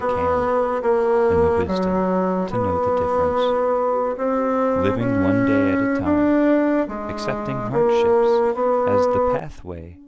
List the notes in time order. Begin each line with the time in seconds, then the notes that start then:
0.00 B3
0.82 A#3
1.67 F#3
2.50 B3
4.17 C4
4.98 C#4
6.03 D4
6.87 G#3
7.72 A#3
8.54 B3